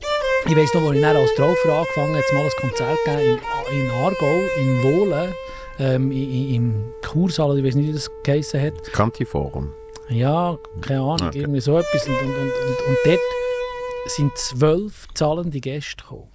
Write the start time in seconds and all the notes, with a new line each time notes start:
0.02 D5
0.21 C5
0.46 A#4
0.93 A4
1.36 B4
1.81 C5
2.71 A#4
3.16 A4
3.42 A#4
3.64 C5
5.80 A4
11.79 D5
12.06 C5
12.26 B4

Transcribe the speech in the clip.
ich weiss noch, als ich als Traufer angefangen habe, hat es mal ein Konzert gegeben im, in Aargau, in Wohlen, ähm, im Kursaal, ich weiß nicht, wie das geheissen hat. Das Kanti-Forum. Ja, keine Ahnung, Okay. irgendwie so etwas. Und, und, und, und, und dort sind zwölf zahlende Gäste gekommen.